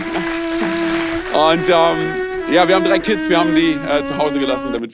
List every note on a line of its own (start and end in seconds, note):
0.00 1.19 E4
1.19 2.39 F#4
2.39 2.99 E4
3.03 3.61 D#4
3.61 4.79 C#4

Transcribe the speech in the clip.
Und ähm, ja, wir haben drei Kids, wir haben die äh, zu Hause gelassen, damit